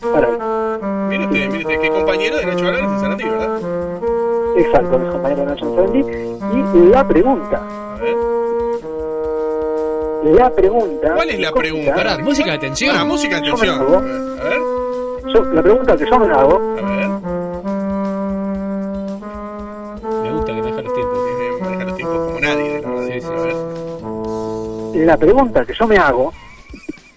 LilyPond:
\new Staff \with { instrumentName = "bassoon" } { \time 4/4 \tempo 4 = 75 ais8 a8 g4 dis4 f8 g8 | a8 f8 ais4 f4 ais,4 | g4 gis4 ais4 dis4~ | dis2. dis'4 |
d'4 c'4 b4 c'4 | a4 g8 f8 g2 | gis4 a4 b4 fis8 e8 | d8 b,8 e4 a,2 | }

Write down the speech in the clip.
Farol. Mire usted, mire usted, que compañero de Nacho Álvarez en Sarandí, ¿verdad? Exacto, es compañero Nacho en Sarandí. Y la pregunta, A ver. la pregunta... ¿Cuál es la pregunta? Pará, música ¿cuál- de. Pará, música de me hago. A ver, a ver, yo- la pregunta que yo me hago, a ver. Me gusta que me deja los tiempos. Que maneja los tiempos como nadie de la radio. Sí, sí, a sí, ver. sí. la pregunta que yo me hago